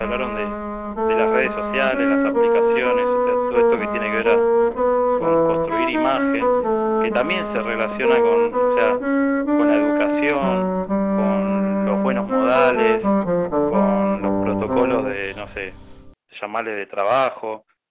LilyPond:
\new Staff \with { instrumentName = "bassoon" } { \time 4/4 \tempo 4 = 127 gis2 a4 gis4 | cis'4 ais4 b4. ais8 | gis4 ais4 b4 e4 | e'8 dis'8 cis'8 b8 a4 gis4~ |
gis4 ais4 b4 cis'4 | d'2 fis4 g4~ | g2 c'8 b8 a8 g8 | f8 d8 g4 g,4 c4 | }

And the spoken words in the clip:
hablaron de, de las redes sociales, las aplicaciones, o sea, todo esto que tiene que ver a- con construir imagen, que también se relaciona con, o sea, con la educación, con los buenos modales, con los protocolos de, no sé, llamarle de trabajo,